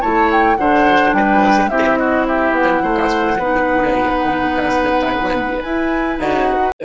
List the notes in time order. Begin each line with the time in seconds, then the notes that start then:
0.00 A3 E4 C#5 A5
0.31 G5
0.56 D3 D4 C5 F#5
1.12 G3 B4 G5
1.69 C4 E4 G4 E5
1.97 F#4 D#5
2.26 G4 E5
2.51 B3 F#5
2.82 A3 C5
3.38 B3 D#4 B4
5.61 E4 G#5
6.17 D#4 F#4 F#5